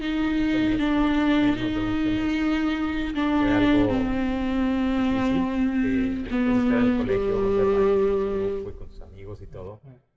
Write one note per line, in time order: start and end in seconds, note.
0.00 0.79 D#4
0.79 1.56 D4
1.56 3.14 D#4
3.15 3.88 D4
3.88 6.25 C4
6.31 7.07 B3
7.07 8.65 G3